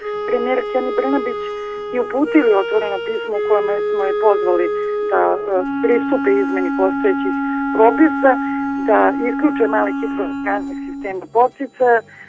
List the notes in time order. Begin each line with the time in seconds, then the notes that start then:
0.00 G#4
2.23 A#4
3.31 G#4
5.53 C#4